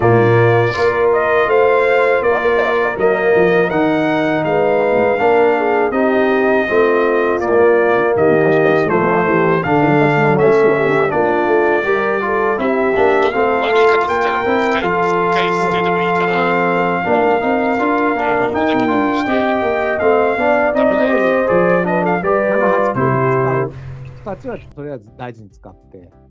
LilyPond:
<<
  \new Staff \with { instrumentName = "trumpet" } { \time 4/4 \tempo 4 = 81 d''4. dis''8 f''4 d''4 | dis''4 fis''4 f''2 | dis''2 d''4 dis''4 | c''4 f''4 e''4 d''4~ |
d''4 e''4 f''4 g''4 | f''1~ | f''4 g''2 f''4 | dis''4 d''8 dis''16 f''16 d''4 c''4 | }
  \new Staff \with { instrumentName = "horn" } { \time 4/4 f'4 ais'4 c''4 ais'4~ | ais'2 b'4 ais'8 gis'8 | g'4 f'2 g'4 | f'8 g'8 a'4. g'8 f'4 |
ais'8 a'8 g'4 a'4 ais'4 | a'2. ais'4~ | ais'2 dis''4. d''8~ | d''8 c''4 b'16 a'16 b'4 g'4 | }
  \new Staff \with { instrumentName = "trombone" } { \time 4/4 ais4 f'2. | ais4 dis'2 d'4 | dis'4 c'4 ais2 | a4 d'4 cis'4 d'4 |
g'8 f'8 e'8 d'8 c'8 f'4 e'8 | f'2 c'4 d'8 dis'8 | f'8 d'8 dis'8 f'8 g'4 c'8 d'8 | dis'8 g'8 gis'8 d'8 g'8 f'8 e'4 | }
  \new Staff \with { instrumentName = "tuba" } { \time 4/4 ais,4 ais4 a4 ais4 | fis8 f8 dis4 gis4 ais4 | c'4 a4 ais4 dis4 | f8 e8 d4 a4 ais8 a8 |
g4 c'8 ais8 a4 ais8 c'8 | f2. ais8 c'8 | d'8 ais8 dis'8 d'8 c'8 ais8 a8 b8 | c'4 f4 g4 c4 | }
>>